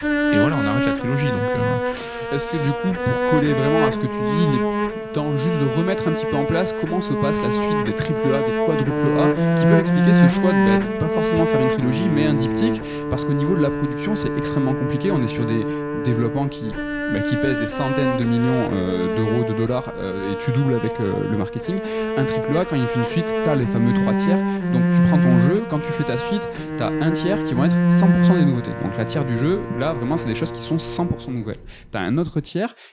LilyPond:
\new Staff \with { instrumentName = "cello" } { \time 4/4 \tempo 4 = 61 d'8 cis'8 b4 ais4 b8 a8 | gis4 a2 gis4 | a4 d8 e8 f8 g8 a4 | a,4 d2.~ |
d4 d'4 c'8 ais8 a4 | ais2 a4 ais8 a8 | g4 f4 ais4 dis4 | f4 ais,2. | }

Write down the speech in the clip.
Et voilà, on arrête la trilogie. Donc, est-ce que du coup, pour coller vraiment à ce que tu dis, les temps juste de remettre un petit peu en place comment se passe la suite des triple A, des quadruple A, qui peuvent expliquer ce choix de, bah, de pas forcément faire une trilogie, mais un diptyque, parce qu'au niveau de la production, c'est extrêmement compliqué. On est sur des développements qui bah, qui pèse des centaines de millions euh, d'euros, de dollars, euh, et tu doubles avec euh, le marketing. Un triple A, quand il fait une suite, t'as les fameux trois tiers. Donc tu prends ton jeu, quand tu fais ta suite, t'as un tiers qui vont être 100% des nouveautés. Donc la tiers du jeu, là vraiment, c'est des choses qui sont 100% nouvelles. T'as un autre tiers